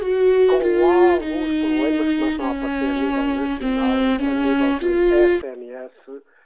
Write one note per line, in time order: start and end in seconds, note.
0.00 0.60 F#4
0.61 1.20 F4
1.20 2.39 D#4
2.39 3.59 C#4
3.61 4.19 C4
4.19 4.79 C#4
4.80 5.40 F4